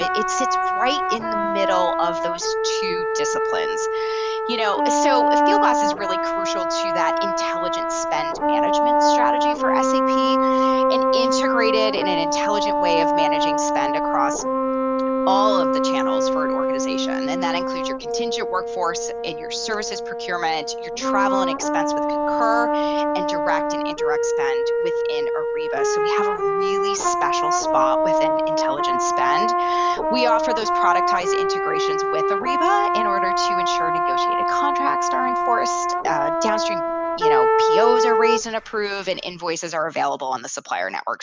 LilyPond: \new Staff \with { instrumentName = "trombone" } { \time 4/4 \tempo 4 = 50 fis'4 e'4 a'2 | d'4 e'2 d'4 | c'2 d'2 | c'2. ais4~ |
ais4. c'8 d'2 | ais'4. gis'8 g'8 f'8 dis'4 | f'4 dis'8 f'8 g'4 f'4~ | f'2 e'4 a'4 | }